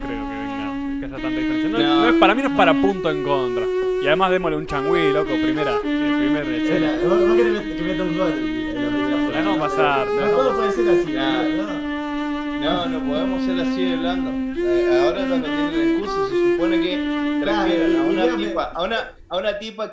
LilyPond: \new Staff \with { instrumentName = "viola" } { \time 4/4 \tempo 4 = 103 cis'2 dis'4 e'4 | cis'4 fis'2. | g'4 dis'8 gis'8 d'4 dis'4 | f'4 dis'2 d'4 |
dis'8 g'8 gis'4 g'8 f'8 dis'4 | d'2 c'2~ | c'4 f'4 c'8 d'8 e'8 g'8 | f'8 e'8 d'4 e'2 | }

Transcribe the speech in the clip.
creo que venga, que haya tanta diferencia. No, es, para mí no es para punto en contra. Y además démosle un changüí, loco, primera, el primer escena. vos querés que meta un gol en la primera jugada. Se dejamos pasar. no todo puede ser así, no. No, no podemos ser así de blando. Eh, ahora ya no tienen excusa, se supone que trajeron a, una tipa, a, una, a una tipa